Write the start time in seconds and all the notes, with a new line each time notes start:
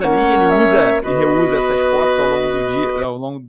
0.00 A#3 C#4 C#5 F#5
0.50 E5
1.02 B3 F#4 B4 D#5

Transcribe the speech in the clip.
ali e ele usa e reusa essas fotos ao longo do dia, ao longo do